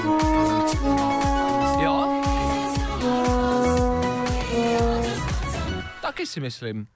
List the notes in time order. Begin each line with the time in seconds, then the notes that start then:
0.00 D#4
0.76 C#4
2.96 B3
4.45 A#3